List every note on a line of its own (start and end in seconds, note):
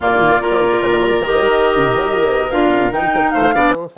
0.00 0.41 A#2
0.00 0.41 A#3
0.00 0.41 F4
0.00 1.26 D5
0.41 0.83 A#3
0.41 1.24 F4
0.41 3.33 A#4
0.83 1.25 A#2
1.25 2.51 D#3
1.25 2.50 G4
1.25 2.50 D#5
2.50 2.91 D4
2.50 2.92 F4
2.50 2.92 F5
2.91 3.33 D#4
2.91 3.54 D#4
2.91 3.31 G5
3.31 3.55 A3
3.31 3.54 C5
3.31 3.72 F5
3.54 3.75 B3
3.54 3.75 D4
3.54 3.75 D5